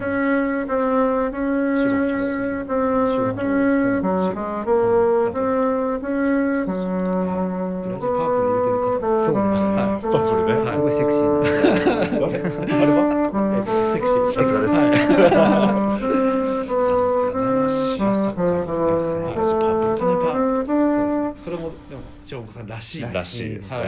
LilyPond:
\new Staff \with { instrumentName = "bassoon" } { \time 4/4 \tempo 4 = 90 cis'4 c'4 cis'2 | c'4 cis'4 fis8 gis8 ais4 | c'4 cis'4 fis2 | b4. a8 g4 a4 |
d2. d'4 | g8 a8 b8 c'8 d'4 g4 | c'4 b4 c'4 g8 f8 | e4 a4 b8 c'8 d'4 | }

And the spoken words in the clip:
はい。白使いやすいもんね。白蝶本白はい。などなどそうだね裏地パープル入れてる方もいる。そうですよね。はい。パープルね、はい。すごいセクシーなんで。あれ？あれは？えっ、とセクシー。さすがです。はい。さすがだな。シアサッカーにね、はい。同じパープルなかなかそうですね。それもでも塩子さんらしいらしいですね。